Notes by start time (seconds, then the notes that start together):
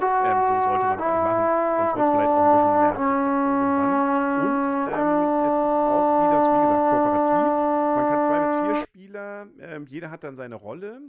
0.00 F#4
0.98 E4
1.96 D4
2.95 C#4
4.94 D4